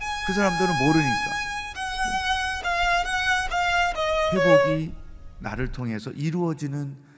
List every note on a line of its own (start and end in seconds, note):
0.00 1.74 G#5
1.75 2.62 F#5
2.64 3.04 F5
3.04 3.48 F#5
3.50 3.94 F5
3.95 4.35 D#5
4.35 4.79 C#5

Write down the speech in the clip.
그 사람들은 모르니까. 회복이 나를 통해서 이루어지는